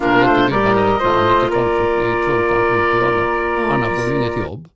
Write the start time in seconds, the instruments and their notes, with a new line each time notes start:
0.00 bassoon A#3, clarinet D4, flute F4, oboe A#4
0.24 bassoon A3, oboe C5
0.50 bassoon G3, clarinet G4, flute A#4, oboe D5
0.76 oboe D#5
0.99 bassoon A3, clarinet F4, flute C5
1.49 bassoon A#3, flute A#4, oboe D5